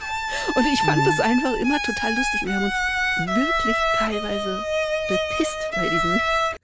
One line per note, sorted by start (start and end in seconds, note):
0.00 1.63 A5
1.63 2.45 G#5
2.47 3.27 F#5
3.27 4.09 E5
4.11 5.71 D#5
5.71 6.53 E5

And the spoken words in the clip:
Und ich fand Mhm. das einfach immer total lustig. Wir haben uns wirklich teilweise bepisst bei diesen